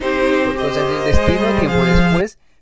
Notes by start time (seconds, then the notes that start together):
0.00 C4 D#4 G4 C5
0.54 G4 C5 D#5
0.85 A#3
1.12 G#3 G#4
1.39 G3
1.67 F3 F5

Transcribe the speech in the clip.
Por cosas del destino, tiempo después,